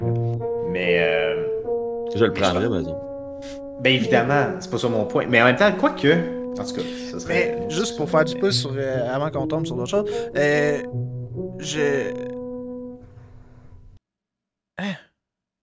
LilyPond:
\new Staff \with { instrumentName = "tuba" } { \time 4/4 \tempo 4 = 148 ais,4 ais4 a2 | ais2 c'4 cis'4~ | cis'2 a8 gis8 fis4 | b4 cis'4 fis4 b4~ |
b2 ais2 | b4 b,4 cis4 dis8 e8 | fis8 gis8 ais8 fis8 b4 b,4 | fis4 b2. | }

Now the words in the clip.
là. Mais, euh, Je le prendrais, par exemple. ben évidemment, c'est pas ça mon point. Mais en même temps, quoique, en tout cas, ça serait Mais juste pour faire du mais- pouce sur, euh, avant qu'on tombe sur d'autres choses, euh, je. Hein?